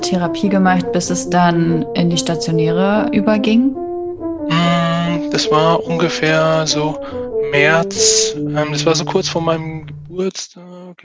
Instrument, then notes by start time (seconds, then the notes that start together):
tuba
0.00 F4
0.24 E4
0.43 D4
0.66 C4
0.83 A#3
1.07 C4
1.25 F3
1.69 A#3
2.11 C4
2.30 A#3
2.50 A3
2.95 D4
3.34 C4
3.75 F4
4.20 E4
4.38 D4
4.62 C#4
5.04 D4
5.43 A3
5.85 B3
6.25 C#4
6.69 D4
6.90 C#4
7.11 B3
7.30 A3
7.53 G3
7.95 A3
8.33 D3